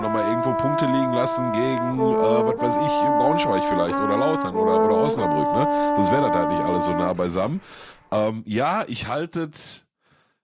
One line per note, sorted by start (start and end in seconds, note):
0.00 1.95 E4
1.95 2.57 A3
2.57 3.87 D4
3.89 4.52 C#4
4.52 5.17 A3
5.18 7.14 D4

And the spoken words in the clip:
nochmal irgendwo Punkte liegen lassen gegen, äh, was weiß ich, Braunschweig vielleicht oder Lautern oder, oder Osnabrück, ne? Sonst wäre das halt nicht alles so nah beisammen. Ähm, ja, ich haltet,